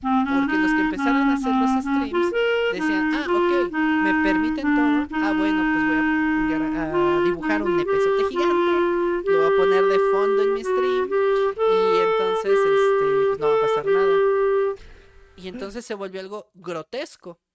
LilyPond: \new Staff \with { instrumentName = "clarinet" } { \time 4/4 \tempo 4 = 130 c'8 cis'8 dis'4 cis'4 c'4 | cis'8 f'8 ais'4 dis'4 f'4 | dis'2 d'4 dis'4~ | dis'2. f'4 |
dis'8 f'8 g'4 f'2 | g'2. fis'4 | g'4 a'2 g'4~ | g'4 a'4 g'2 | }